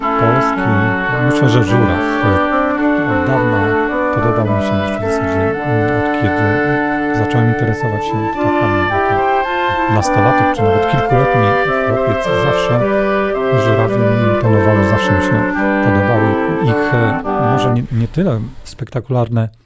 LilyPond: <<
  \new Staff \with { instrumentName = "flute" } { \time 4/4 \tempo 4 = 108 a'2. b'8 cis''8 | d''4 a'2 d''4 | e''2 fis''2~ | fis''2 a''2 |
g''4 a''4 g''4 f''4~ | f''4 e''4 d''2 | e''4 d''4 c''2 | b'4 a'2 g'4 | }
  \new Staff \with { instrumentName = "oboe" } { \time 4/4 e'4 fis'2 g'4~ | g'4 fis'2. | b'4 a'2.~ | a'2. d''4~ |
d''8 c''4. d''4 c''4 | d''4. c''4. b'4 | c''4 b'4 a'2 | g'2 fis'4 d'4 | }
  \new Staff \with { instrumentName = "clarinet" } { \time 4/4 cis'2 d'2~ | d'1~ | d'4 cis'4 d'2~ | d'2~ d'8 e'8 f'4 |
g'4 f'8 e'8 d'4 a'4 | g'2 a'4 g'4~ | g'4. f'8 e'4 d'4~ | d'4 e'4 d'8 c'8 b4 | }
  \new Staff \with { instrumentName = "bassoon" } { \time 4/4 a4 fis4 d4 g8 a8 | b8 c'8 d'8 c'8 b8 a8 b8 a8 | g4 a4 d2~ | d2. d'4 |
e'4 f'4 b4 a4 | b4 c'4 f4 g4 | c4 g4 a8 g8 fis4 | g4 c4 d4 g,4 | }
>>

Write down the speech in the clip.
polskiej myślę, że żuraw. Od dawna podobał mi się już w zasadzie mm, od kiedy zacząłem interesować się ptakami jako nastolatek, czy nawet kilkuletni chłopiec, zawsze żurawie mi imponowały, zawsze mi się podobały. Ich e, może nie, nie tyle spektakularne